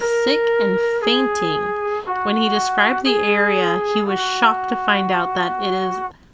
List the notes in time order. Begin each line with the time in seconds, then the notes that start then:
0.00 A#4
1.01 G#4
2.06 F#4
3.05 G#4
4.08 F#4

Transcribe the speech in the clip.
sick and fainting. When he described the area, he was shocked to find out that it is